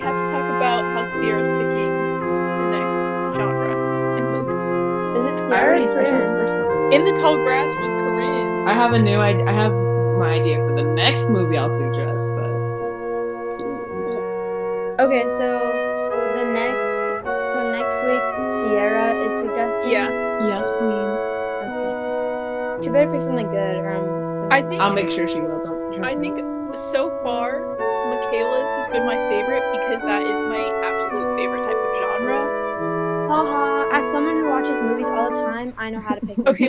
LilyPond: <<
  \new Staff \with { instrumentName = "trumpet" } { \time 4/4 \tempo 4 = 54 c''2 gis'4 g'4 | gis'4 ais'4 c''2 | cis''1~ | cis''4. dis''4 e''4 fis''8 |
e''8 dis''4 e''4 fis''4.~ | fis''8 gis''2.~ gis''8~ | gis''4 a''4 g''4 fis''8 e''8 | d''2 cis''4 b'8 cis''16 d''16 | }
  \new Staff \with { instrumentName = "horn" } { \time 4/4 gis'4 g'4 f'4 e'4 | f'8 dis'8 d'4 g'4 f'4~ | f'1~ | f'8 ais'4 b'2 cis''8~ |
cis''8 gis'2 cis''4 b'8~ | b'1 | cis''2 b'4 a'4 | b'4. gis'8 a'2 | }
  \new Staff \with { instrumentName = "trombone" } { \time 4/4 f'4 c'2.~ | c'4 ais2 a4 | ais1~ | ais8 fis'2 gis'4 fis'8~ |
fis'4. e'2 dis'8~ | dis'8 e'2.~ e'8~ | e'4 fis'8 e'8 d'8 e'8 fis'4~ | fis'4 e'2 fis'8 d'8 | }
  \new Staff \with { instrumentName = "tuba" } { \time 4/4 f4 e4 f4 c4 | f4 g8 f8 dis4 f4 | ais,2.~ ais,8 ais8~ | ais8 fis4 b4 ais8 gis8 ais8~ |
ais8 c'4 cis'8 b8 a4 b8~ | b8 e2 e'4 d'8 | cis'8 b8 a4 b8 cis'8 d'8 cis'8 | b8 a8 gis8 e8 a8 b8 d'8 b8 | }
>>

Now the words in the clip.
have to talk about how Sierra's picking the next genre and movie. Is it I Sierra? already or I chose the first one. In the tall grass was Corinne. I have a new idea. I have my idea for the next movie I'll suggest, but period. Okay, so the next, so next week Sierra is suggesting. Yeah, Yes, Queen. Okay. She better pick something good, or I'm gonna. I think I'll make sure she will. Don't trust I me. think so far Michaela's has been my favorite because that is my absolute favorite type of genre. Haha. As someone who watches movies all the time, I know how to pick. Okay,